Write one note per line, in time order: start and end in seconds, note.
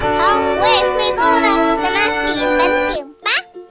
0.00 0.27 D4
0.00 1.18 F#4
0.00 0.57 A4
0.00 1.19 D5
0.27 0.57 C#4
0.59 1.18 B3
0.59 1.19 B4
1.18 1.77 C#4
1.18 1.76 E4
1.18 2.37 A4
1.18 1.78 E5
1.76 2.94 D4
1.76 2.38 D4
1.76 2.35 F#5
2.35 2.96 B3
2.35 2.96 B4
2.35 2.94 G5